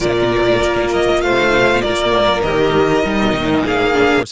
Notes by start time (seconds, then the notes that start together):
0.00 A#2 F4 A#4 D5
0.61 A#3
0.92 D#5
1.21 A3 C5 F5
1.81 A#3 A#4 D5
2.42 D#3 G4 D#5
3.03 G3 D#4
3.32 D#3
3.64 A#3 G#4 F5
3.93 D4